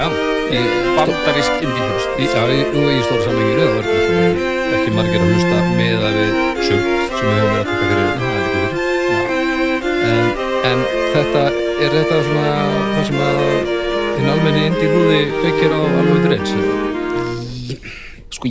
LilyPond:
<<
  \new Staff \with { instrumentName = "violin" } { \time 4/4 \tempo 4 = 110 dis''4 f''4 g''8 f''8 dis''4 | f''8 dis''8 d''4 c''4 f''4 | g''4 a''2 g''4 | f''4 e''4 f''4 g''4 |
a''4 g''4 f''4 dis''4~ | dis''4 d''2 dis''4 | f''8 dis''8 d''4 dis''4 c''4 | ais'4 gis'4 g'4 f'4 | }
  \new Staff \with { instrumentName = "violin" } { \time 4/4 ais'4 b'8 c''8 d''4 c''4~ | c''4 ais'4 g'4 a'4 | c''2.~ c''8 ais'8 | gis'8 ais'8 c''4 f'4 c''4~ |
c''2~ c''8 b'8 c''4~ | c''4 ais'2. | c''4 ais'2 gis'4 | g'4 f'4 dis'2 | }
  \new Staff \with { instrumentName = "viola" } { \time 4/4 g'4 f'4 d'4 g'4 | f'2 e'4 f'4~ | f'8 e'8 f'2 e'4 | f'4 g'8 a'16 ais'16 gis'4 g'4 |
f'4 e'4 f'4 g'4 | f'2. g'4 | f'2 dis'2~ | dis'8 cis'8 c'8 ais16 gis16 ais2 | }
  \new Staff \with { instrumentName = "cello" } { \time 4/4 dis'4 d'8 c'8 b4 c'8 ais8 | a4 ais4 c'8 ais8 a8 f8 | c'4 f2 c'4 | cis'4 c'4 d'4 e'4 |
f'4 c'4 d'4 c'8 ais8 | a4 ais4. a8 g4 | a4 ais8 gis8 g4 gis4 | dis4 f4 g8 gis8 ais4 | }
>>